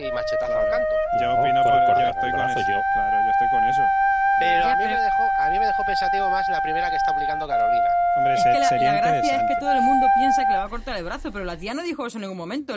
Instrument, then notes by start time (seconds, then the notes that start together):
flute
0.00 D#5
1.06 F5
2.10 G5
7.47 F5
9.60 G5